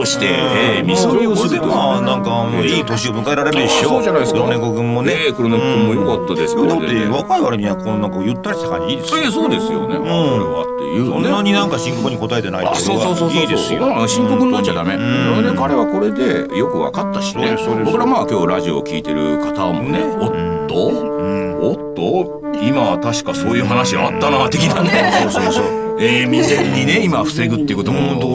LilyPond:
\new Staff \with { instrumentName = "bassoon" } { \time 4/4 \tempo 4 = 71 cis'8 c'8 ais8 gis8 g4 gis4 | dis2 gis8 ais8 b8 ais8 | gis4 fis4 e4 a4 | b4 e2~ e8 e'8~ |
e'8 b4 cis'4 d'8 cis'8 b8 | g8 a4 d4 d'4 a8~ | a8 d2 d'4 cis'8 | b8 a8 g4 a4 d4 | }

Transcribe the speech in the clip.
をして、えー、みそぎをするという。まあなんかもういい年を迎えられるでしょあそうじゃないですか。黒猫くんもね。ええ黒猫くんも良かったです。だってこれでね。若い割にはこのなんかゆったりした感じいいですよええそうですよね。あこれはっていうね。そんなになんか深刻に答えてないあそうそうそうそういいですよ。そう深刻になっちゃダメ。で彼はこれでよく分かったしね。僕らまあ今日ラジオを聞いてる方もね、おっと、おっと、今は確かそういう話あったな的なね。そうそうそう。ええ未然にね今防ぐっていうことうんとも。